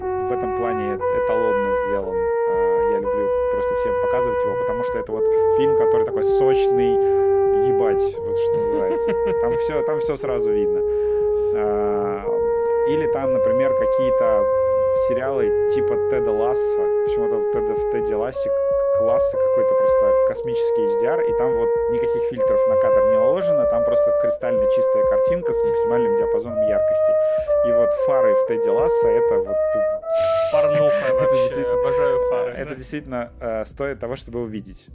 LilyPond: \new Staff \with { instrumentName = "horn" } { \time 4/4 \tempo 4 = 59 fis'4 b'4 ais'4 b'4~ | b'4 a'4 g'2 | ais'2 gis'2 | ais'4 c''2 gis'4~ |
gis'2 cis''4 c''4 | ais'2 c''4 d''4 | c''4 ais'4 dis''4 d''8 c''8 | ais'4 dis''8 e''8 d''8 c''8 b'4 | }